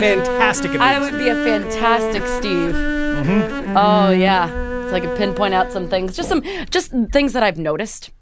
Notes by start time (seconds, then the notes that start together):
0.00 B3
0.54 C#4
1.10 D4
1.62 A3
2.18 B3
2.43 C#4
2.70 D4
3.26 A3
3.49 C#4
3.65 G3
3.80 F#3
4.32 B3